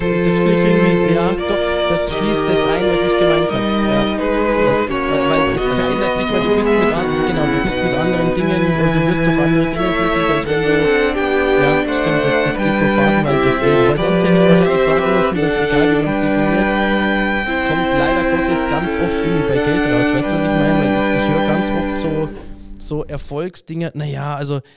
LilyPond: <<
  \new Staff \with { instrumentName = "violin" } { \time 4/4 \tempo 4 = 86 c''2 d''4 dis''4 | d''4 dis''4 b'4 cis''4 | dis''4. e''8 fis''2 | gis''2 e''4 fis''4 |
g''4 fis''4 g''4 e''4 | d''4 e''4 fis''4 g''4~ | g''1 | fis''4 g''2. | }
  \new Staff \with { instrumentName = "violin" } { \time 4/4 a'2 ais'2~ | ais'2 gis'4 fis'4~ | fis'4 gis'4 fis'8 e'8 b'4~ | b'2 cis''4 a'4 |
g'4 c''4 b'4 g'8 a'8 | b'4 c''8 b'8 a'4 b'4~ | b'4 c''4. ais'8 a'4~ | a'4 b'2. | }
  \new Staff \with { instrumentName = "viola" } { \time 4/4 f'2. g'4 | f'4 dis'2 cis'4 | b2. dis'4 | e'2. d'4~ |
d'2. e'8 f'8 | g'2 d'2~ | d'4 e'2. | d'1 | }
  \new Staff \with { instrumentName = "cello" } { \time 4/4 f2 ais4 dis4 | ais4 g4 gis4 ais4 | b4 gis4 dis8 cis8 b,4 | e2 a4 d'8 c'8 |
b4 a4 g4 c'4 | f4 c'4 d'4 g4~ | g4 c'2 cis'4 | d'4 g2. | }
>>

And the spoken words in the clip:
das finde ich irgendwie, ja, doch, das schließt das ein, was ich gemeint habe. Ja. Genau. Das, weil, weil, weil es verändert sich, weil du bist mit an, genau, genau, du bist mit anderen Dingen oder du wirst durch andere Dinge glücklich, als wenn du ja, stimmt, das, das geht so phasenweise durchs Leben. Weil sonst hätte ich wahrscheinlich sagen müssen, dass egal wie man es definiert, es kommt leider Gottes ganz oft irgendwie bei Geld raus. Weißt du, was ich meine? Weil ich, ich höre ganz oft so, so Erfolgsdinge, naja, also